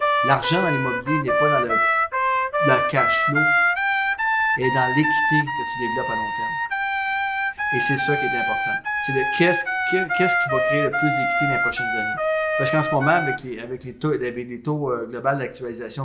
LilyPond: \new Staff \with { instrumentName = "trumpet" } { \time 4/4 \tempo 4 = 143 d''4 b'4. c''8 d''4 | e''4 c''4 d''4 e''4 | f''4 g''4 a''4 ais''4 | a''4 ais''2. |
g''2 gis''4 g''4~ | g''4 gis''2 fis''4 | f''4 dis''4 f''2 | fis''4 dis''2 fis''4 | }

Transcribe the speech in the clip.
L'argent dans l'immobilier n'est pas dans le, le cash flow, et dans l'équité que tu développes à long terme. Et c'est ça qui est important. C'est de qu'est-ce que- qu'est-ce qui va créer le plus d'équité dans les prochaines années. Parce qu'en ce moment, avec les, avec les taux, avec les taux euh, globaux d'actualisation